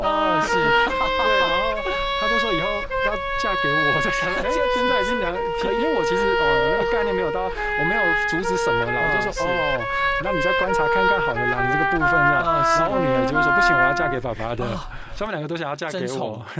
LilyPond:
\new Staff \with { instrumentName = "oboe" } { \time 4/4 \tempo 4 = 135 dis'4 ais'4 c''2 | cis''2~ cis''8 c''8 cis''4~ | cis''2 b'2 | ais'1~ |
ais'4 gis'2 ais'4 | gis'4 c''4 cis''4 c''4 | ais'4. gis'8 g'4 f'4 | e'4 c'4 f'2 | }